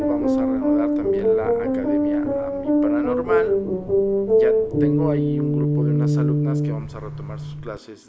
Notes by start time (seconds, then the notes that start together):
0.00 D4
0.22 C4
0.61 D4
1.03 G3
1.22 A3
1.44 A#3
1.64 C4
1.83 D4
2.25 C#4
2.65 D4
3.04 B3
3.27 A3
3.45 G3
3.67 F#3
3.88 G3
4.27 A3
4.73 D3